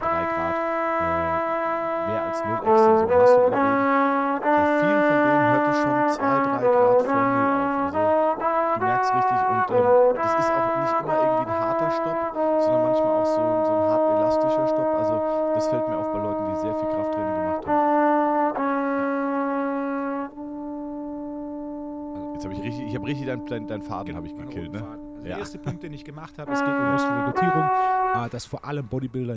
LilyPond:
\new Staff \with { instrumentName = "trombone" } { \time 4/4 \tempo 4 = 68 e'2. a8 b8 | cis'4 d'2 cis'8 b8 | cis'4 dis'8 e'8 fis'4 b8 e'8~ | e'8 dis'8 e'4 dis'2~ |
dis'1 | d'4 cis'2 d'4~ | d'1~ | d'2 cis'4 fis'4 | }